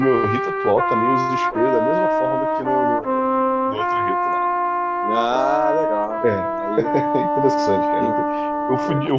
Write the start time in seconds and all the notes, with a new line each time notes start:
0.00 G4
0.77 F4
1.53 D#4
2.64 D4
3.02 C4
3.76 F4
5.33 D#4
6.09 E4
6.81 D4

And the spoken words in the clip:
meu rito atual também uso espelho da mesma forma que no, no, no outro rito lá. Ah, legal. É, aí... é interessante, cara. Eu, fui, eu,